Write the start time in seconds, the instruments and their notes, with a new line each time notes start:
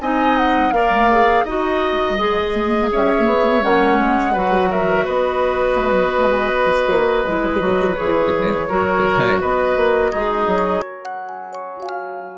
0.00 bassoon C4, clarinet D#4, oboe D#5, flute G#5
0.37 flute F#5
0.72 bassoon A#3, clarinet A#4, oboe D5, flute F5
1.11 clarinet G#4
1.44 bassoon D#4, clarinet F#4, flute D#5, oboe D#5
2.17 bassoon G#3, clarinet G#4
2.91 bassoon C#4, oboe C#5, flute E5
3.25 bassoon B3
3.61 bassoon A#3, clarinet C#4, flute F#5
3.98 bassoon G#3
4.33 bassoon F#3, clarinet F#4, oboe B4
4.70 oboe A#4, flute E5
5.05 bassoon B3, oboe B4, flute D#5
6.89 bassoon A#3
7.24 bassoon G#3, clarinet E4
7.59 bassoon F#3, clarinet F#4
7.95 bassoon E3, clarinet G#4, flute C#5
8.68 bassoon F#3, clarinet F#4, oboe A#4
9.40 bassoon B3, oboe B4, flute D#5
9.76 bassoon A#3
10.11 bassoon G#3, oboe D#4, clarinet G#4
10.47 bassoon F#3